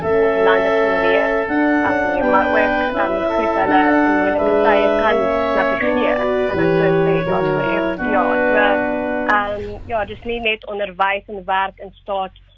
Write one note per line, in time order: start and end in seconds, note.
0.00 1.47 A3
0.00 1.46 C#4
0.00 2.17 A4
0.00 1.47 E5
1.46 2.91 D4
1.46 1.83 D4
1.46 2.19 F#5
1.85 2.21 C#4
2.19 2.91 B3
2.19 3.28 B4
2.19 2.91 G5
2.91 3.64 C#4
2.91 3.64 E4
2.91 3.65 E5
3.28 4.37 A4
3.64 5.09 D4
3.64 4.37 D4
3.64 4.37 F#5
4.37 5.06 G#3
4.37 5.08 B4
4.37 5.80 E5
5.06 5.79 A#3
5.06 5.80 C#4
5.06 6.16 C#5
5.80 6.52 B3
5.80 6.16 D4
5.80 6.53 D5
6.17 6.50 F#4
6.17 7.25 B4
6.50 7.25 E3
6.50 7.22 G4
6.50 7.98 C#5
7.25 7.99 F#3
7.25 7.61 F#4
7.25 7.97 A#4
7.61 7.96 E4
7.96 9.44 B3
7.96 9.41 D4
7.96 9.41 F#4
7.96 9.43 B4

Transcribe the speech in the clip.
of lande floreer af nie maar ook um hoe goed hulle in moeilike tye kan navigeer kan ek so sê ja. Ja. So, ja so um ja dis nie net onderwys en werk in staat